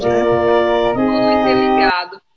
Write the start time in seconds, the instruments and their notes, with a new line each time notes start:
0.00 tuba A#3, horn F4, flute A#4, clarinet D5
0.94 tuba C4, horn D#4, flute G#4, clarinet D#5
1.44 flute G4